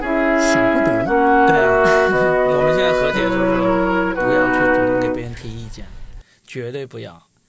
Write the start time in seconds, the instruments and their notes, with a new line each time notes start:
0.00 bassoon C#4, clarinet E4, oboe G#4, flute E5
1.05 bassoon A#3, clarinet C#4, oboe F#4, flute F#5
1.56 clarinet F#4, flute E5
2.10 bassoon B3, flute D#5
2.59 oboe B4
3.12 bassoon F#3, clarinet E4, flute C#5
3.63 oboe A#4
4.14 bassoon B2, clarinet D#4, oboe F#4, flute B4